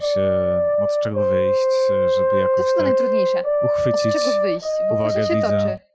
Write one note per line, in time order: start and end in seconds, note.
0.00 1.14 D5
1.14 3.44 C5
3.44 4.59 D5
4.62 5.77 D#5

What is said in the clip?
się od czego wyjść, e, żeby To jakoś jest chyba tak najtrudniejsze. Od uchwycić czego wyjść? Bo uwagę się widza. toczy.